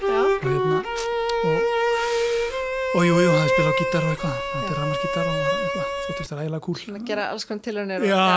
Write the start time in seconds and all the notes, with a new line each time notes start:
0.00 G4
0.44 F#4
0.84 A#4
2.50 C5
4.17 C#5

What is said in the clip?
já, já, og hérna og, og jú, jú, hafði spilað á gítar og eitthvað Já. þetta er ramarsgítar og eitthvað þóttist það ægilega kúl Svona gera alls konar tilhörnir já,